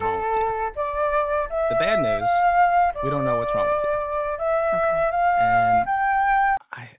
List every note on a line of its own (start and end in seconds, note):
0.00 0.72 A4
0.75 1.48 D5
1.49 2.19 E5
2.19 2.92 F5
2.94 4.38 D5
4.38 5.11 E5
5.11 5.84 F5
5.85 6.57 G5